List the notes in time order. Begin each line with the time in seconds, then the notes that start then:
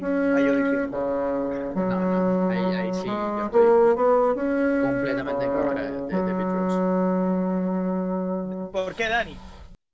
0.00 C#4
0.91 C#3
1.74 F#3
3.05 G#3
3.52 A#3
3.96 B3
4.35 C#4
5.24 C#3
6.10 F#3